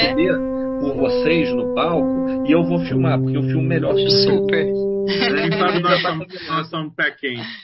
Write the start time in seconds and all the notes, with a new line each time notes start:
0.00 C4
0.97 B3
1.94 C4
2.89 C3
3.88 G3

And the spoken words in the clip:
receber por vocês no palco e eu vou filmar porque eu filmo melhor que vocês. Quem sabe nós somos, nós somos pé quente.